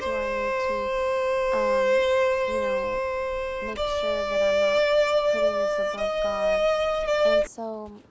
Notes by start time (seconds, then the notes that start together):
0.00 C5
3.76 D5
5.97 D#5
7.07 D5